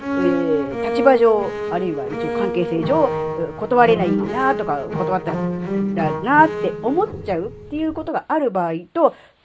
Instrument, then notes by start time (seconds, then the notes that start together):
double bass
0.00 C#4
0.71 A#3
1.41 G#3
2.12 A#3
2.83 D#3
3.84 F3
4.03 G3
4.26 G#3
4.93 D#3
5.31 F3
5.65 G3
6.01 D#3
6.37 G#3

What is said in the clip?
えー、立場上、あるいは一応関係性上、断れないなとか、断ったら、だなって思っちゃうっていうことがある場合と、